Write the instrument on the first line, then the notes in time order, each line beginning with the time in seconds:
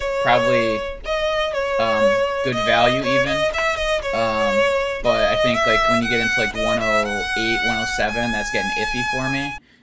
violin
0.00 C#5
1.05 D#5
1.53 C#5
2.52 D#5
3.03 C#5
3.26 D#5
3.53 E5
3.76 D#5
4.02 C#5
5.04 D#5
5.54 E5
6.01 F#5
6.54 D#5
6.80 E5
7.05 F#5
8.08 G#5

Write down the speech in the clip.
probably um, good value even. Um, but I think like when you get into like 108, 107, that's getting iffy for me.